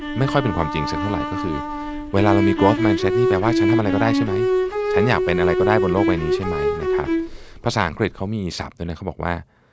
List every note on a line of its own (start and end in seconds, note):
0.00 2.13 D4
2.15 2.56 E4
2.56 2.77 D4
2.77 2.98 E4
2.98 3.40 F#4
3.44 3.83 E4
3.83 4.26 C#4
4.26 4.69 F#4
4.70 5.12 G#4
5.12 5.96 F#4
5.96 6.17 E4
6.17 6.39 F#4
6.42 6.81 G#4
6.81 7.02 F#4
7.06 7.27 E4